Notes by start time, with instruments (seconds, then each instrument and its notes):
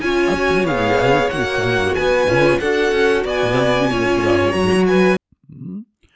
0.00 cello C#4, viola F4, violin C#5 G#5
0.35 viola F#4
0.64 cello B3, viola G#4, violin F5
1.30 cello A#3, viola F#4, violin F#5
1.94 cello B3, violin B4 G#5
2.27 cello C#4, viola F4
2.59 cello D4, viola F#4, violin A4 F#5
2.91 cello C#4
3.24 cello B3, violin D5 G#5
3.89 cello C#4, viola F4, violin C#5
4.51 cello F#3, viola F#4, violin A#5
4.86 violin B4 G#5